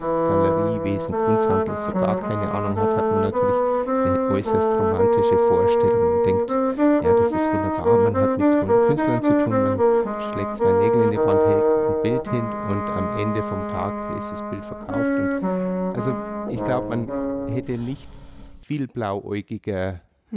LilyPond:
\new Staff \with { instrumentName = "bassoon" } { \time 4/4 \tempo 4 = 109 e2 a4 gis8 fis8 | gis4 a4 b4 c'4 | a4 ais2~ ais8. c'16~ | c'16 d'8 ais8 dis'4 ais8 c'8 d'8 ais16~ |
ais16 dis'8 d'8 c'8 ais8 gis4 ais8.~ | ais16 dis2 gis4.~ gis16~ | gis2. cis'4 | fis4 gis4 gis,4 cis4 | }